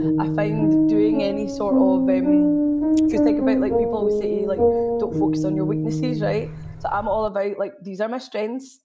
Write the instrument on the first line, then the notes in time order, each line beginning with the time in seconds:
tuba
0.00 D#3
0.57 D#4
1.12 C#4
1.69 C4
2.24 D4
2.81 D#4
3.14 D4
3.39 C4
3.70 A#3
3.98 G#3
4.57 A#3
5.11 D#3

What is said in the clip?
I find doing any sort of um, if you think about like people always say to you like don't focus on your weaknesses right? So i'm all about like these are my strengths.